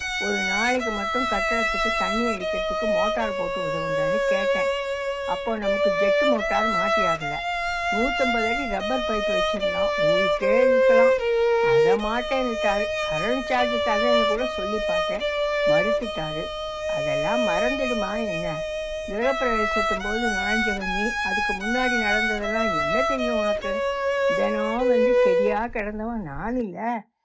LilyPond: \new Staff \with { instrumentName = "violin" } { \time 4/4 \tempo 4 = 75 fis''4 e''2 dis''4 | cis''2. d''4 | e''4 f''2 dis''4 | d''4 c''4 ais'4 dis''4~ |
dis''4 d''4 dis''4 d''4 | dis''1 | e''4 fis''4 gis''4 fis''4 | e''4 dis''8 cis''4. b'4 | }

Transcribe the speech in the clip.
ஒரு நாளைக்கு மட்டும் கட்டடத்துக்கு தண்ணி அடிக்கிறதுக்கு மோட்டார் போட்டு உதவுங்கன்னு கேட்டேன். அப்போ நமக்கு ஜெட்டு மோட்டார் மாட்டி ஆகலை. நூற்றம்பது அடி ரப்பர் பைப்பு வச்சுருந்தான். ஊருக்கே இருக்கலாம் அதை மாட்டேன்னுட்டார். கரண்ட் சார்ஜ் தரேன்னு கூட சொல்லி பார்த்தேன். மறுத்துட்டாரு. அதெல்லாம் மறந்துடுமா என்ன? கிரகப்பிரவேசத்தும் போது நுழைஞ்சவன் நீ அதுக்கு முன்னாடி நடந்ததெல்லாம் என்ன தெரியும் உனக்கு? தினம் வந்து கெதியாக கிடந்தவன் நான் இல்லை.